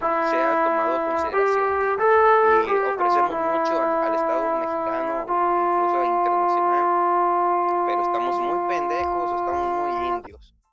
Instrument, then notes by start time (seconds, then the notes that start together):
trombone
0.01 E4
1.32 G4
1.98 A4
2.66 G4
2.98 F4
3.30 E4
5.27 F4